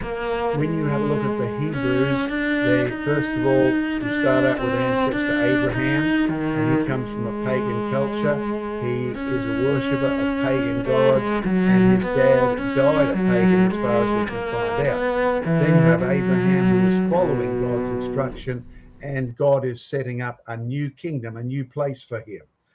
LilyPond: \new Staff \with { instrumentName = "cello" } { \time 4/4 \tempo 4 = 105 ais4 gis2 cis'4 | d'4 dis'2 d'4 | c'4 d'4 dis'4 dis4 | gis1 |
cis'2. a8 gis8 | fis4 b4 cis'4 fis4 | gis4 ais4 b4 e4 | fis2 b,2 | }